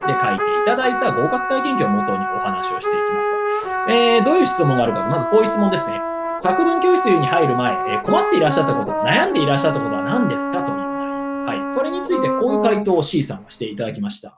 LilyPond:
\new Staff \with { instrumentName = "trombone" } { \time 4/4 \tempo 4 = 149 fis'4 gis'4 fis'2~ | fis'2. gis'4~ | gis'4 fis'2. | e'1 |
fis'1 | gis'4 cis'4 dis'4 cis'4~ | cis'1~ | cis'2 c'4 gis4 | }